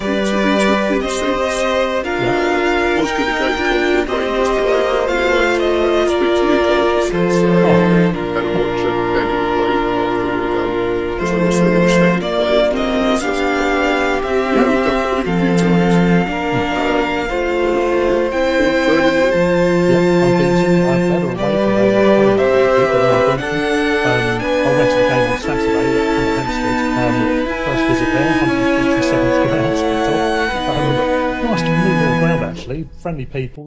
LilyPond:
<<
  \new Staff \with { instrumentName = "violin" } { \time 4/4 \tempo 4 = 59 d''4 dis''4 f''4 g''4 | dis''4 f''8 dis''8 d''4 c''4 | ais'2. c''4 | d''8 dis''8 f''4 e''4 f''4~ |
f''2 g''4 a''4~ | a''4 d''4 e''4 fis''4 | gis''4 a''2 gis''4~ | gis''4 fis''2 gis''4 | }
  \new Staff \with { instrumentName = "violin" } { \time 4/4 b'4 c''4 ais'2 | c''2 ais'4 a'4 | f'1~ | f'4 g'2 a'4 |
ais'4 c''2.~ | c''4 b'4 c''8 b'8 a'4 | b'4 a'4 b'2 | cis''2 b'2 | }
  \new Staff \with { instrumentName = "viola" } { \time 4/4 g'2 f'4 dis'8 f'8 | g'4 f'2~ f'8 dis'8 | d'2. a4 | ais8 c'8 d'4 c'2 |
d'4 f'4 e'4 f'4~ | f'4 g'2 d'4~ | d'4 e'4 b4 e'4~ | e'2 dis'4 b4 | }
  \new Staff \with { instrumentName = "cello" } { \time 4/4 g4 c'4 d'4 dis'8 d'8 | c'8 ais8 a4 ais4 f4 | ais,2. f4 | ais4 b4 c'4 f4 |
ais4 a4 c'4 f4~ | f4 g4 c'4 d'4 | b4 cis'4 dis'4 e'8 dis'8 | cis'8 b8 a4 b4 e4 | }
>>